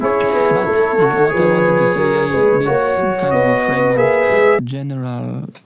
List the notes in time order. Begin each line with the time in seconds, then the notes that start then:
0.00 C#4 E4 G#4 C#5
0.33 B3
0.64 A3 A4
0.99 F#4
1.29 F3 G#4 B4
1.96 F#3 A#4
2.30 G#3 B4
2.64 A#3 F#4 C#5
2.96 F#3
3.30 B3 D#5
3.65 B4
3.95 A#3 G#4 E5
4.30 G#3